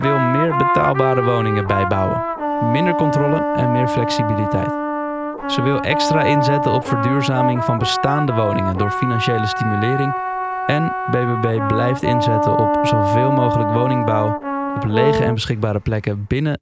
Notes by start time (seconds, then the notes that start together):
0.01 E4
0.50 F4
0.94 G4
1.68 F4
1.91 E4
2.38 D4
5.41 C#4
5.88 D4
6.86 C#4
7.33 D4
7.55 E4
7.80 F#4
8.27 E4
8.77 F#4
11.54 C#4
12.02 D4
14.41 C#4
14.90 A3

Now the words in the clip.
wil meer betaalbare woningen bijbouwen, minder controle en meer flexibiliteit. Ze wil extra inzetten op verduurzaming van bestaande woningen door financiële stimulering en BBB blijft inzetten op zoveel mogelijk woningbouw op lege en beschikbare plekken binnen